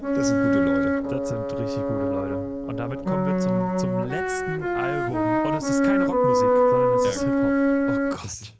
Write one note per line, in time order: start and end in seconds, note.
0.00 1.02 C#4
1.03 3.04 C#3
3.04 4.06 F#3
4.08 4.59 F#4
4.59 5.10 F4
5.11 5.61 D#4
5.61 6.09 C#4
6.09 7.11 B3
7.14 8.14 C#4